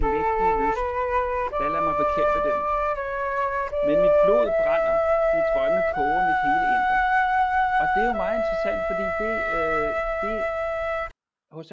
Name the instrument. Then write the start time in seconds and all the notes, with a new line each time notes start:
flute
0.01 A4
0.75 B4
1.51 D5
2.95 C#5
3.71 D5
4.45 E5
5.92 F#5
8.13 E5